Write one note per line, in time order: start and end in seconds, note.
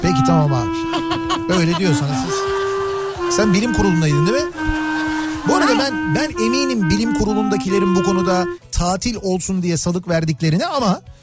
0.02 0.44 C4
0.44 1.80 E4
1.80 2.03 D4
2.05 2.26 C4
2.26 3.16 G4
3.16 3.61 F4
3.61 4.06 D#4
4.07 4.52 F4
4.54 5.41 D#4
5.41 5.85 D4
5.85 6.30 D#4
6.32 6.77 F4
6.77 7.00 D#4
7.00 7.23 D4
7.23 7.66 C4
7.66 8.56 F4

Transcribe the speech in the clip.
Peki tamam abi. Öyle diyorsanız siz. Sen bilim kurulundaydın değil mi? Bu arada ben ben eminim bilim kurulundakilerin bu konuda tatil olsun diye salık verdiklerini ama